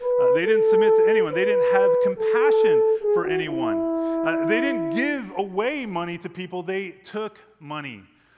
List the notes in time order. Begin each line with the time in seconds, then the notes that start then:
0.00 B4
0.43 A4
1.29 B4
2.16 A4
3.01 G#4
3.24 F#4
3.47 E4